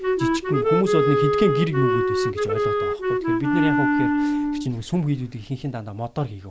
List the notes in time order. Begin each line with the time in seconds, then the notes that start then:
0.00 F#4
0.17 E4
0.42 F#4
0.52 G#4
0.63 A4
0.84 G#4
1.69 F#4
2.35 G#4
2.47 A4
2.54 G#4
2.99 F#4
3.20 E4
3.41 D4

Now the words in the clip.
жижигхэн хүмүүс бол нэг хидгэн гэрэг нүгээд байсан гэж ойлгоод байгаа байхгүй. Тэгэхээр бид нар яг хуу гэхээр тэр чинь нөгөө сүм хийдүүдийг ихэнх дандаа модоор хийгээ